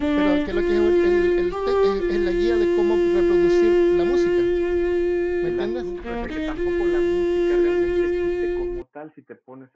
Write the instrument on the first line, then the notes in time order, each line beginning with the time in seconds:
viola
0.00 D4
0.51 F4
1.51 G4
1.99 F4
6.03 A#3
6.30 D#4
6.57 F4